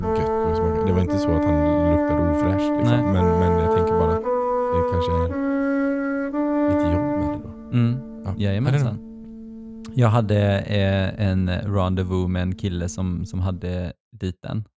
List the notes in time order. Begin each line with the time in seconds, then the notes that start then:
0.01 A3
1.05 D4
3.16 A3
4.22 B3
5.28 C#4
6.32 D4
7.37 A3